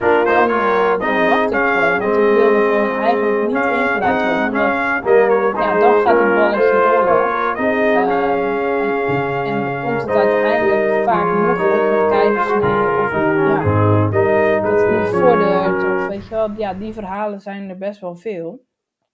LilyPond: <<
  \new Staff \with { instrumentName = "trumpet" } { \time 4/4 \tempo 4 = 119 ais'8 c''8 cis''4 dis''4 f''4 | dis''2. f''4 | fis''4 f''4 dis''8 cis''8 c''4 | ais'4 c''4 cis''4 dis''4 |
f''1 | dis''2 cis''2 | c''4 ais'2 gis'4 | dis''4 b'4 cis''4 ais'4 | }
  \new Staff \with { instrumentName = "horn" } { \time 4/4 f'4 ais'4 gis'2~ | gis'1~ | gis'2 ais'4 gis'4 | f'4 c''4. ais'8 gis'4~ |
gis'2.~ gis'8 ais'8 | c''4 ais'4 gis'4 ais'4~ | ais'8 gis'4. g'4 dis'4 | ais'4 gis'2 fis'4 | }
  \new Staff \with { instrumentName = "trombone" } { \time 4/4 d'8 dis'8 f'4 dis'4 cis'4 | c'2. cis'4 | dis'4 cis'4 ais4 dis'4 | cis'4 f'2 dis'4 |
cis'1 | dis'2 f'4 dis'4~ | dis'8 f'16 fis'16 f'4 dis'8 cis'8 c'4 | dis'2 cis'2 | }
  \new Staff \with { instrumentName = "tuba" } { \time 4/4 ais2 c'4 cis'4 | gis2. cis'4 | c'4 cis'4 g4 gis4 | ais4 a4 ais4 c'4 |
cis'2 cis2 | gis4 g4 f4 g4 | gis4 cis4 dis4 gis,4 | g4 gis8 fis8 f4 fis4 | }
>>